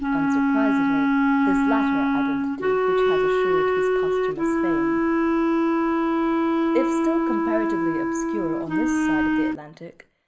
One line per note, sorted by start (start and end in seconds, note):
0.00 2.59 C#4
2.59 4.33 F#4
4.36 8.66 E4
8.66 9.53 D#4